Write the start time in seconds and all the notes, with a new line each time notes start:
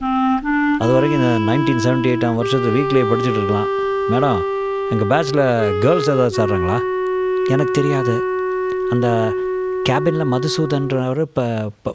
0.00 C4
0.42 D4
0.79 E4
2.38 G4
5.55 G#4
6.29 F#4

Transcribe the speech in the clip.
அது வரைக்கும் இந்த நைன்டீன் செவன்ட்டி எயிட்டாம் வருஷத்து வீக்லேயே படிச்சுட்டு இருக்கலாம். மேடம் எங்கள் பேட்சில் கேர்ள்ஸ் ஏதாவது சேர்றாங்களா? எனக்கு தெரியாது. அந்த கேபினில் மதுசூதன்றவர் இப்போ